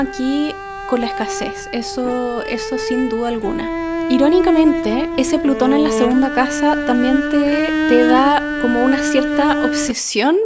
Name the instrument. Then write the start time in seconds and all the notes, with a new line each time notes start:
cello
0.00 G4
2.08 A4
3.43 E4
5.44 A3
6.11 D4
7.49 D#4
8.19 D4